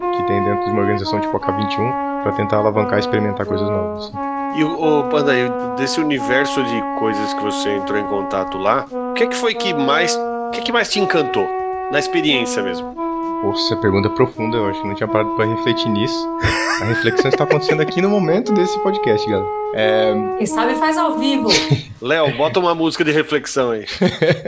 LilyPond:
\new Staff \with { instrumentName = "saxophone" } { \time 4/4 \tempo 4 = 88 f'4. dis'8 cis'2 | b4 gis4 cis'4 b4~ | b4 cis'2.~ | cis'4 b4 ais2 |
fis'2 b4 e'4~ | e'4 dis'4 e'2~ | e'4 fis'2 gis'4~ | gis'4 fis'4 dis'2 | }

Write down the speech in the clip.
que tem dentro de uma organização tipo a K21 para tentar alavancar e experimentar coisas novas. Assim. E o Panda, desse universo de coisas que você entrou em contato lá, o que, é que foi que mais, o que, é que mais te encantou na experiência mesmo? Poxa, pergunta profunda, eu acho que não tinha parado para refletir nisso. A reflexão está acontecendo aqui no momento desse podcast, galera. É... Quem sabe faz ao vivo. Léo, bota uma música de reflexão aí.